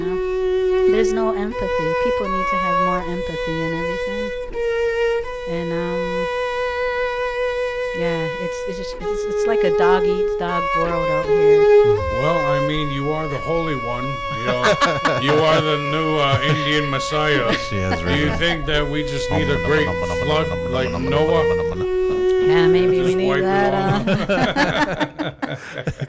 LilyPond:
\new Staff \with { instrumentName = "viola" } { \time 4/4 \tempo 4 = 80 fis'2 b'4 cis''4 | b'2 ais'4 b'4~ | b'1 | gis'2 cis''8 c''8 gis'4 |
c''4 cis''2.~ | cis''1~ | cis''4 b'2. | ais'4 fis'2. | }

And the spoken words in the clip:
Uh, there's no empathy. People need to have more empathy and everything. And, um, yeah, it's it's just, it's it's like a dog eats dog world out here. Well, I mean, you are the Holy One. You know, you are the new uh, Indian Messiah. She has Do you risen. think that we just need a great flood like Noah? Yeah, maybe we Just need it that. Uh,